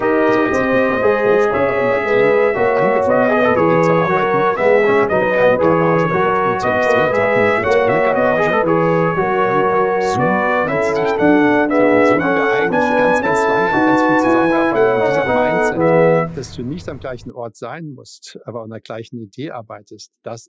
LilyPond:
<<
  \new Staff \with { instrumentName = "trumpet" } { \time 4/4 \tempo 4 = 118 dis''2. e''4~ | e''2 dis''4 cis''4~ | cis''4 e''4 dis''4 cis''4~ | cis''4 dis''4 e''4 fis''8 e''8 |
dis''4 cis''2. | d''4 e''8 fis''16 g''16 fis''4 e''4 | fis''4 gis''4 a''2 | gis''4 fis''2 e''4 | }
  \new Staff \with { instrumentName = "horn" } { \time 4/4 ais'4 c''2 cis''4 | b'4 cis''4. b'4. | ais'4 gis'4 b'2 | ais'4 b'2 cis''4~ |
cis''8 b'4. ais'2 | b'4 a'2 gis'4 | a'4 b'4 a'4 b'4~ | b'4 cis''4 b'8 a'8 gis'4 | }
  \new Staff \with { instrumentName = "trombone" } { \time 4/4 g'2 gis'2~ | gis'4 fis'4. gis'16 a'16 gis'4 | fis'4 b8 cis'8 dis'8 b8 gis'4 | fis'2 gis'4 fis'4~ |
fis'8 gis'16 a'16 gis'4 fis'2~ | fis'4 e'4 d'4 b4 | cis'4 d'4 e'4 fis'4~ | fis'8 e'4 dis'16 cis'16 dis'4 b4 | }
  \new Staff \with { instrumentName = "tuba" } { \time 4/4 dis'4 c'4 gis4 cis'4 | gis4 ais4 b4 e4 | fis4 gis4 fis4 e4 | fis4 b8 ais8 gis4 ais4 |
b4 e4 fis2 | b4 cis'4 d'2 | cis'4 b4 cis'4 dis'4 | e'4 a4 b4 e4 | }
>>